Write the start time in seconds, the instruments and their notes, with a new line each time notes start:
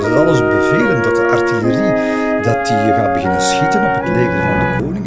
0.00 tuba D#4, horn F#4, trumpet A#4, flute D#5
0.79 tuba A#3, horn F4, flute C#5
1.60 tuba C4, horn D#4, trumpet G#4, flute D#5
2.43 horn C#4, tuba C#4, flute F5
3.20 tuba F#3, trumpet A#4, flute F#5
3.99 tuba F3, trumpet B4, flute G#5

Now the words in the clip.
Dat is alles bevelen dat de artillerie dat die gaat beginnen schieten op het leger van de koning.